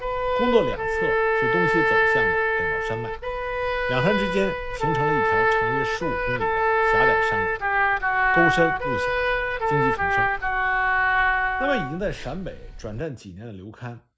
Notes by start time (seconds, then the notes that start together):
0.00 B4
0.76 A4
3.22 B4
4.79 A4
6.00 B4
6.39 A4
7.60 G4
8.00 F#4
8.80 B4
9.60 A4
9.97 G4
10.41 F#4